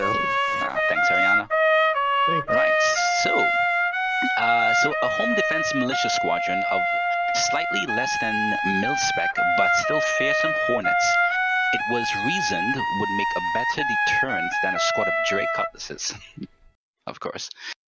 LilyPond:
\new Staff \with { instrumentName = "trumpet" } { \time 4/4 \tempo 4 = 122 cis''4. dis''8 f''4 dis''4 | cis''4 dis''4 f''2 | fis''4 f''4 dis''2 | f''1 |
gis''2 g''4 f''4 | dis''2 f''4 fis''4 | gis''2 ais''2 | gis''4 fis''8 gis''8 e''2 | }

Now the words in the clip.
subscription. Uh, thanks, Ariana. Thank you. Right. So, uh, so a home defense militia squadron of slightly less than mil spec, but still fearsome Hornets. It was reasoned would make a better deterrent than a squad of Drake Cutlasses, of course.